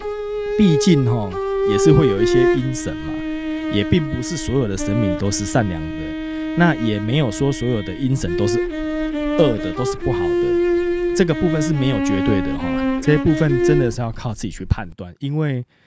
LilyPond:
\new Staff \with { instrumentName = "viola" } { \time 4/4 \tempo 4 = 138 gis'2. g'4~ | g'4 f'4 dis'2~ | dis'2. d'4 | dis'1~ |
dis'2. f'4 | dis'4 d'4 dis'8 g'8 f'4~ | f'2 dis'4 cis'4~ | cis'4 c'4 cis'8 dis'8 f'4 | }